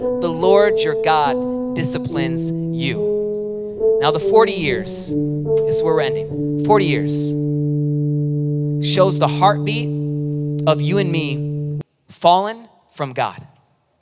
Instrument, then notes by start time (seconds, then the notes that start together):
tuba
0.00 B3
0.41 A3
1.24 B3
2.10 E3
2.92 G#3
3.79 A3
4.20 G3
4.66 F#3
5.06 D3
5.44 A3
6.30 D3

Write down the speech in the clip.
the Lord your God disciplines you. Now, the 40 years, is where we're ending. 40 years shows the heartbeat of you and me fallen from God.